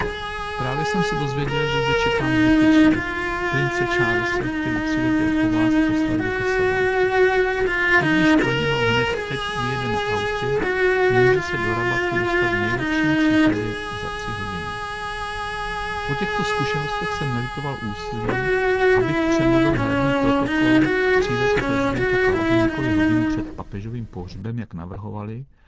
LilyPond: \new Staff \with { instrumentName = "cello" } { \time 4/4 \tempo 4 = 82 gis'2 ais'4 dis'4 | f'2 dis'2~ | dis'8 fis'2 f'8 dis'8 ais'8~ | ais'8 gis'2 fis'4 f'8~ |
f'4. dis'4 gis'4.~ | gis'1~ | gis'4 fis'4 e'4 cis'4 | dis'8 fis'8 gis'8 cis'8 fis'8 e'8 dis'4 | }